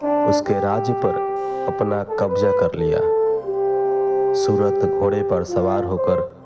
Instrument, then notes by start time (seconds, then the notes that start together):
horn
0.01 D4
0.44 G4
2.07 A4
2.28 B4
2.76 A4
3.44 G4
5.48 F4
5.95 C5